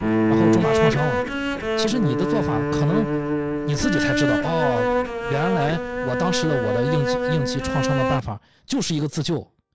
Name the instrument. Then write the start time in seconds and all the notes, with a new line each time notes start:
cello
0.01 A2
0.61 A3
0.95 B3
1.28 C#4
1.60 A3
1.89 D3
3.81 D4
4.43 B3
5.05 A#3
5.70 B3
7.60 C4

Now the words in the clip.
然后重大创伤了，其实你的做法可能。你自己才知道哦，原来我当时的我的应急应急创伤的办法就是一个自救，